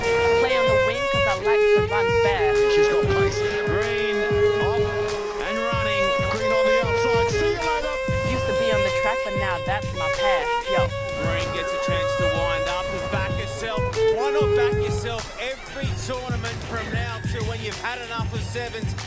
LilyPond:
\new Staff \with { instrumentName = "violin" } { \time 4/4 \tempo 4 = 127 ais'4 c''4 cis''4 gis'4 | ais'4 gis'4. g'8 gis'4~ | gis'2.~ gis'8 cis''8~ | cis''4. c''4 ais'4 gis'8 |
ais'8 c''2.~ c''8~ | c''4 cis''8 c''8 ais'8 c''8 cis''4~ | cis''1~ | cis''4 b'8 a'8 gis'2 | }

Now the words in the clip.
I play on the wing because I like to run fast. She's got pace. Green off and running. Green on the outside. See you later. Used to be on the track, but now that's my past. Yo, Green gets a chance to wind up and back herself. Why not back yourself every tournament from now to when you've had enough of sevens?